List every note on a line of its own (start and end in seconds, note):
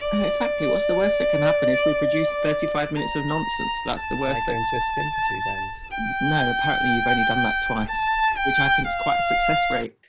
0.00 2.95 D5
2.95 3.93 A#5
3.96 5.90 A5
5.90 7.86 G5
7.88 8.36 A5
8.36 8.84 G5
8.84 9.82 F5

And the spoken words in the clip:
Uh, Exactly. What's the worst that can happen is we produce 35 minutes of nonsense. That's the worst. I go That... a spin for two days. No, apparently you've only done that twice, which I think is quite a success rate.